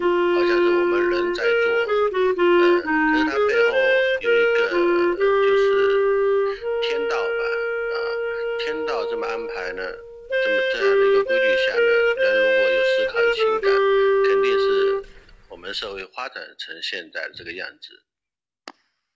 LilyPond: \new Staff \with { instrumentName = "clarinet" } { \time 4/4 \tempo 4 = 128 f'2. ais'4 | gis'8 fis'8 f'4 dis'4 gis'8 ais'8 | c''4 ais'4 f'4 g'4~ | g'2 ais'2~ |
ais'1~ | ais'2 c''4 g'4 | c''4 ais'4 c''2 | ais'8 a'8 g'2. | }